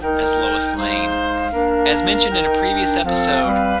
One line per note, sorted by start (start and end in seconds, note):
0.00 0.77 D#3
0.00 1.52 D#4
0.00 0.77 A#4
0.00 0.77 G5
0.77 1.53 G#3
0.77 1.52 C5
0.77 2.29 F5
1.52 2.28 A#3
1.52 2.27 D4
1.52 3.03 A#4
2.27 3.03 D#3
2.27 2.65 D#4
2.27 3.04 G5
2.67 3.03 D4
3.03 3.41 F3
3.03 3.79 C4
3.03 3.43 A4
3.03 3.80 F5
3.44 3.80 G3
3.44 3.80 B4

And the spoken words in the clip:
as Lois Lane. As mentioned in a previous episode,